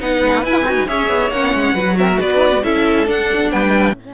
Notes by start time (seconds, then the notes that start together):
0.00 B3 D#4 B4 F#5
0.42 E4 G#5
0.65 D#4 F#4
0.86 C#4 G#4 C#5 E5
1.09 B3
1.31 A#3 C#4 F#5
1.53 G#3
1.74 F#3 F#4 B4
1.97 A#4 E5
2.19 B3 B4 D5
2.63 C#4 E4 A4 E5
3.06 D4 F#5
3.51 G3 B4 G5